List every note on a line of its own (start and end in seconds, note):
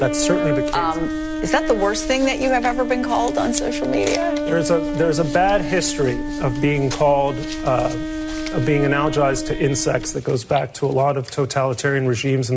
0.00 0.72 D4
0.76 2.19 D#4
2.19 7.25 D4
7.26 10.15 D#4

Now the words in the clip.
That's certainly the case. Um, is that the worst thing that you have ever been called on social media? There's a there's a bad history of being called. Uh, of being analogized to insects that goes back to a lot of totalitarian regimes in